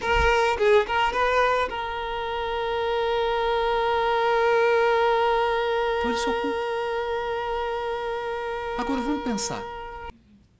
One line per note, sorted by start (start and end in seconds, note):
0.01 0.57 A#4
0.58 0.86 G#4
0.86 1.12 A#4
1.12 1.68 B4
1.69 10.10 A#4